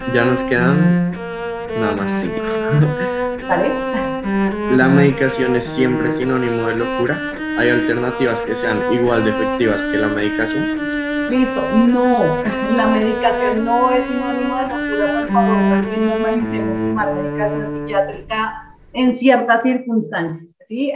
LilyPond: \new Staff \with { instrumentName = "cello" } { \time 4/4 \tempo 4 = 106 c'4 f4 ais4 a8 g8 | a4 b4 c'4. g8 | gis8 f8 ais4 dis4 ais4 | c'8 d'8 dis'4 ais4 b4 |
c'4 d'4 dis'4 d'4 | c'4 b4 c'4 b4 | cis'2 d'4 g4 | a4 a,4 d2 | }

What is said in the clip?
Ya nos quedan nada más cinco. ¿Vale? ¿La medicación es siempre sinónimo de locura? ¿Hay alternativas que sean igual de efectivas que la medicación? Listo, no, la medicación no es sinónimo de locura, por favor, también normalicemos tomar medicación psiquiátrica en ciertas circunstancias, ¿sí?